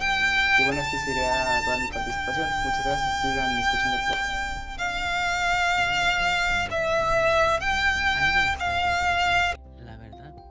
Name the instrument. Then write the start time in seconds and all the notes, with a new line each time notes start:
violin
0.00 G5
0.71 A5
1.92 G5
4.77 F5
6.70 E5
7.60 G5
8.59 F5